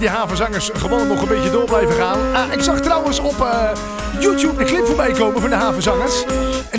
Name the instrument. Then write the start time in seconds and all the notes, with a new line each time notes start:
bassoon
0.00 G#3
0.83 C#4
1.24 C4
1.68 A#3
2.07 C4
2.46 C#4
2.89 C#3
3.30 G#3
4.12 C#4
4.56 C4
4.76 A#3
4.97 C4
5.38 C#4
5.57 C4
5.83 B3
6.24 C4